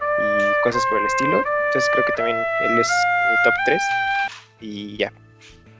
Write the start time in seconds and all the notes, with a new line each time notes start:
0.00 D5
0.73 C5
1.44 D5
2.17 E5
2.88 F5
3.57 G5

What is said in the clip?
y cosas por el estilo. Entonces creo que también él es mi top 3 y ya.